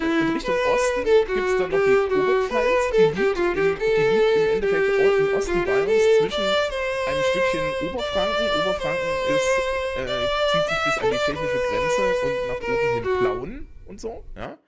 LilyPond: \new Staff \with { instrumentName = "violin" } { \time 4/4 \tempo 4 = 143 e'4 b'4. a'8 fis'4 | g'4 fis'4 b'4 a'8 g'8 | f'8 g'8 a'2 g'4~ | g'4 f'8 g'8 a'4 d''4 |
c''2. d''4~ | d''4 c''2. | d''4. e''8. a'16 d''8 b'4~ | b'2 ais'4 fis'4 | }